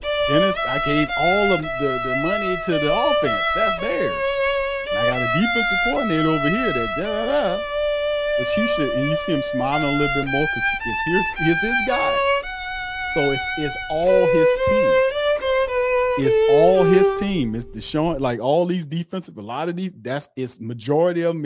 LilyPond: \new Staff \with { instrumentName = "violin" } { \time 4/4 \tempo 4 = 111 d''4 e''4 f''4 e''4~ | e''4 d''4 e''4 cis''4~ | cis''4 d''8 e''8 f''4 e''4~ | e''4 d''2.~ |
d''2 f''4 g''4 | a''4 g''4 cis''4 fis''4~ | fis''2 b'4 c''4 | d''8 c''8 b'4 a'4 g'4 | }